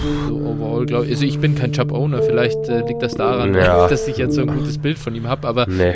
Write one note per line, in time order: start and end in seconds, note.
0.00 2.11 D3
2.15 2.67 A3
2.67 3.18 A#3
3.18 3.69 G3
3.69 4.22 A3
4.23 4.76 D3